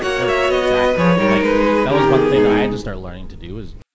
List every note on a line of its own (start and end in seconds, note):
0.00 0.48 A#3
0.00 0.93 F#4
0.00 0.71 C#5
0.00 0.25 F#5
0.28 0.50 E5
0.48 0.95 B3
0.48 0.97 D#5
0.74 1.17 B4
0.96 1.17 F3
0.96 1.16 G#4
0.96 1.43 C#5
1.16 1.41 G3
1.16 1.86 D#4
1.16 1.64 A#4
1.42 1.88 G#3
1.42 1.89 B4
1.67 1.89 G#4
1.88 2.34 D#3
1.88 2.09 C#4
1.88 2.34 G4
1.88 2.12 A#4
2.09 2.79 B3
2.09 2.82 G#4
2.34 2.80 G#2
2.34 2.80 D#4